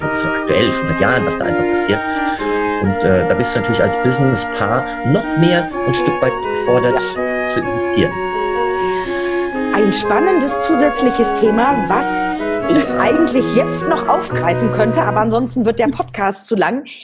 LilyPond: <<
  \new Staff \with { instrumentName = "flute" } { \time 4/4 \tempo 4 = 126 dis''2. f''4 | g''4 gis''4 f''2~ | f''2. g''4 | gis''4 ais''2 gis''4~ |
gis''4 ais''2 gis''4~ | gis''2 f''4 fis''4 | gis''4 fis''4 e''4 dis''4 | cis''2 b'2 | }
  \new Staff \with { instrumentName = "trumpet" } { \time 4/4 ais'4 c''2 ais'4~ | ais'4 c''4 ais'2~ | ais'1 | cis''4. b'8 cis''8 ais'8 dis''4 |
cis''1 | gis'4 c''4 cis''2 | b'4 ais'4 b'8 cis''8 fis'4 | gis'4 fis'8 e'8 dis'2 | }
  \new Staff \with { instrumentName = "viola" } { \time 4/4 g'2 gis'4 f'4 | dis'8 d'8 dis'4 d'2~ | d'2. dis'4 | f'4 fis'2. |
f'4 fis'2 f'4 | dis'4 gis'2 cis'4~ | cis'4 dis'4. cis'8 b4~ | b4 ais4 fis2 | }
  \new Staff \with { instrumentName = "tuba" } { \time 4/4 dis'4 c'2 d'4 | dis'4 gis4 ais2~ | ais2. dis'4 | cis'8 b8 ais8 gis8 fis4 b4 |
cis'4 fis8 gis8 ais8 fis8 cis'4 | c'4 gis4 cis'8 b8 ais8 gis8 | fis8 f8 fis4 gis8 ais8 b4 | e4 fis4 b,2 | }
>>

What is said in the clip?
aktuell schon seit Jahren, was da einfach passiert. Und äh, da bist du natürlich als Business-Paar noch mehr ein Stück weit gefordert ja. zu investieren. Ein spannendes zusätzliches Thema, was ich ja. eigentlich jetzt noch aufgreifen könnte, aber ansonsten wird der Podcast zu lang.